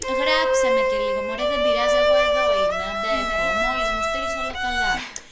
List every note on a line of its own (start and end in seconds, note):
0.02 1.38 C5
1.38 2.71 D5
2.71 4.52 E5
4.54 5.00 F#5